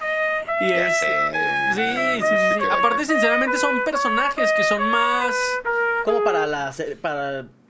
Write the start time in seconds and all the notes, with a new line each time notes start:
0.00 D#5
0.47 E5
1.32 G#5
1.77 F#5
1.96 E5
2.20 D#5
2.59 C#5
3.08 D#5
3.46 B4
3.92 C#5
4.37 D#5
4.78 C#5
5.19 B4
5.65 A#4
6.07 G#4